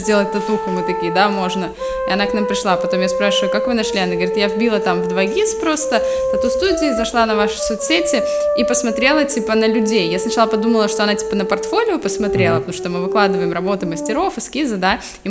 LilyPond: \new Staff \with { instrumentName = "horn" } { \time 4/4 \tempo 4 = 135 a'1 | c''4 b'4 c''2~ | c''8 ais'8 a'2.~ | a'4 c''2 e''4 |
a'4 d''8 cis''8 d''2 | cis''4 a'2.~ | a'2. g'4~ | g'8 fis'8 g'4. fis'8 d'4 | }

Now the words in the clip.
сделать татуху? Мы такие, да, можно. И она к нам пришла, потом я спрашиваю, как вы нашли? Она говорит, я вбила там в 2GIS просто тату-студии, зашла на ваши соцсети и посмотрела, типа, на людей. Я сначала подумала, что она, типа, на портфолио посмотрела, потому что мы выкладываем работы мастеров, эскизы, да, и